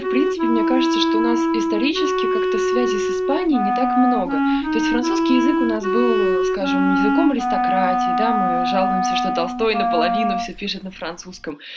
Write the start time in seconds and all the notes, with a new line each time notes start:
0.00 F#4
0.36 E4
1.92 F#4
3.49 B3
4.25 C#4
4.62 D#4
5.00 E4
5.80 F#4
6.58 C#4
7.35 B3
9.70 A#3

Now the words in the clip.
в принципе, мне кажется, что у нас исторически как-то связи с Испанией не так много. То есть французский язык у нас был, скажем, языком аристократии, да, мы жалуемся, что Толстой наполовину все пишет на французском.